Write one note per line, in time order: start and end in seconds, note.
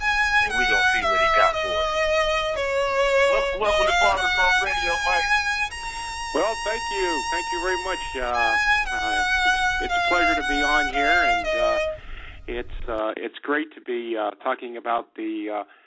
0.00 0.50 G#5
0.50 1.01 F#5
1.01 1.53 E5
1.53 2.56 D#5
2.56 3.60 C#5
3.65 3.87 D#5
3.87 4.13 F5
4.17 4.65 F#5
4.65 5.70 G#5
5.70 8.31 A#5
8.34 8.85 G#5
8.85 9.88 F#5
9.88 10.40 F5
10.40 10.92 F#5
10.93 11.44 F5
11.44 11.96 D#5